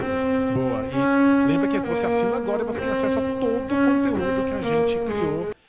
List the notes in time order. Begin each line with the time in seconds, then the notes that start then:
0.00 C4
0.91 C#4
1.83 A#3
2.78 C4
3.69 C#4
4.18 C4
4.62 A#3
5.08 G#3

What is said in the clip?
a pena. Boa. E lembra que você assina agora e você tem acesso a todo o conteúdo que a gente criou